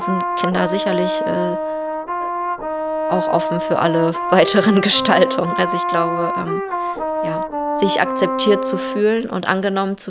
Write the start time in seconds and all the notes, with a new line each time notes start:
0.00 F4
0.53 D#4
2.07 F4
2.61 D#4
4.13 F4
4.40 G4
4.91 C4
5.42 F4
6.46 G4
6.70 F4
6.98 D#4
7.50 D4
8.01 C4